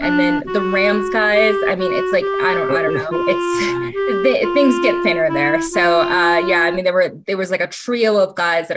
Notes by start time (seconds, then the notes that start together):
0.00 D4
0.44 F#4
1.31 G4
1.76 F#4
2.18 G4
3.08 F4
3.92 G4
4.40 F4
5.25 E4
5.70 F4